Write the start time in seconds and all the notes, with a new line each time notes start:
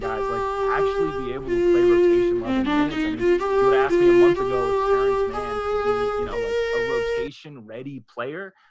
0.01 G4
1.47 F4
2.44 C4
2.65 D4
2.90 D#4
3.19 F4
3.39 G4
3.89 F4
4.35 G4
5.33 G#4
6.31 A#4